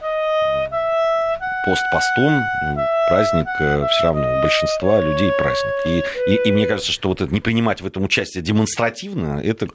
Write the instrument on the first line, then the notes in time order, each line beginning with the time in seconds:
clarinet
0.00 D#5
0.70 E5
1.39 F#5
2.75 E5
3.44 F#5
3.79 E5
4.12 D#5
4.81 C#5
6.14 B4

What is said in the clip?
э, пост постом, ну, праздник все равно у большинства людей праздник. И, и, и мне кажется, что вот это, не принимать в этом участие демонстративно, это,